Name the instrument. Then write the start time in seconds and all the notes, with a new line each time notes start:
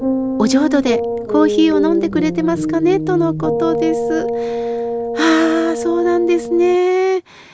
tuba
0.00 C4
0.85 A#3
1.26 G#3
1.69 G3
2.13 F3
2.54 D#3
3.42 A#3